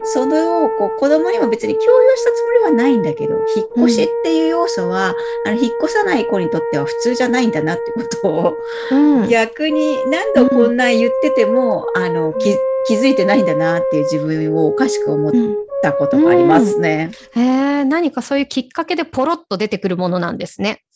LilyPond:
\new Staff \with { instrumentName = "horn" } { \time 4/4 \tempo 4 = 113 a'2 ais'4 a'4 | ais'2 a'4 ais'4~ | ais'1~ | ais'1~ |
ais'2~ ais'16 c''4 cis''8.~ | cis''16 c''2 ais'4 c''8.~ | c''2. gis'4~ | gis'4. cis''4 c''8 gis'4 | }